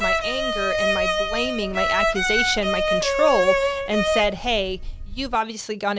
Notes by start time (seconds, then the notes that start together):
0.00 E5
0.21 D#5
1.75 E5
2.14 F#5
2.62 D#5
3.03 C#5
3.91 D#5